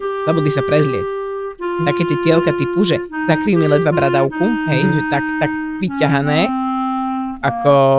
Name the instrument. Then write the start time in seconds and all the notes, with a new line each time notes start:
clarinet
0.00 G4
1.58 F4
3.09 D#4
3.52 G4
3.88 F4
4.28 D#4
5.84 C#4
6.21 C4
7.40 A#3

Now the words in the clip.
zabudli sa prezliecť. Hm. Také tie tielka typu, že zakryjú mi ledva bradavku, hej, Mhm. že tak, tak vyťahané, ako,